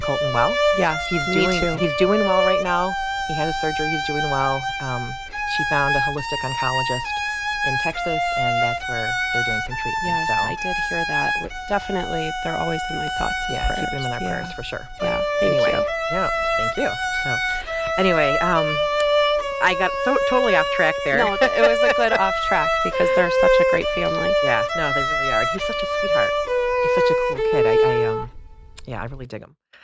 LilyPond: \new Staff \with { instrumentName = "violin" } { \time 4/4 \tempo 4 = 68 d''4 f''4 d''4 g''4~ | g''2 gis''4 ais''4 | gis''4 f''4 fis''4 a''4 | gis''4 fis''2.~ |
fis''4 d''4 e''4 fis''4 | e''4 d''4 cis''2 | d''4 e''4 c''4 d''4 | e''4 d''4 b'4 a'4 | }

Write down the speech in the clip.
Colton well. Yes, he's doing. Too. He's doing well right now. He had a surgery. He's doing well. Um, she found a holistic oncologist in Texas, and that's where they're doing some treatment. Yes, so. I did hear that. Definitely, they're always in my thoughts. yeah, prayers. keep them in our yeah. prayers for sure. But yeah, thank anyway, you. Yeah, well, thank you. So, anyway, um, I got so totally off track there. No, it was a good off track because they're such a great family. Yeah, no, they really are, and he's such a sweetheart. He's such a cool kid. I, I um, yeah, I really dig him.